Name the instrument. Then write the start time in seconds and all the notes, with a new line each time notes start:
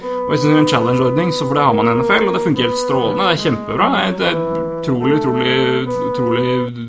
bassoon
0.00 B3
1.68 A#3
2.53 B3
3.36 G#3
3.79 F#3
4.19 E3
4.98 A3
5.84 B3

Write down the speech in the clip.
Og jeg synes En challenge-ordning, så for det har man i NFL, og det funker helt strålende. Det er kjempebra. Det er, det er utrolig, utrolig, utrolig